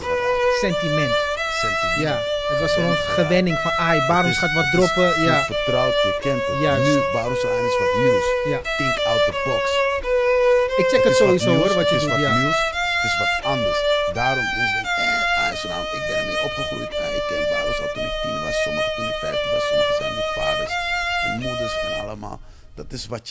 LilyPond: \new Staff \with { instrumentName = "violin" } { \time 4/4 \tempo 4 = 87 b'4 d''4 e''4 d''4~ | d''4 e''4 fis''4 e''4 | d''4 cis''4. b'4.~ | b'8 e''8 d''8 cis''4 b'4 c''8~ |
c''8 d''4 e''4 f''4 d''8~ | d''8 g''4 f''4 dis''4.~ | dis''8 d''4. dis''2 | d''4 dis''4 f''4 dis''4 | }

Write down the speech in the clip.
geraakt. sentiment. Sentiment. Ja, het was voor ons geraakt. gewenning van, ai, Het Barons is- gaat wat het is droppen. voelt Ja, vertrouwd, je kent het. Juist. Nu, Barons Online is wat nieuws. ja. Think out the box. Ik check het, is sowieso nieuws, hoor, wat je het doet. is Ja. wat nieuws, het is wat anders. Daarom mensen denken, eh, ah, zo nou, ik ben ermee opgegroeid. Ah, ik ken Baros al toen ik tien was, sommigen toen ik vijftien was. Sommigen zijn nu vaders en moeders en allemaal. Dat is wat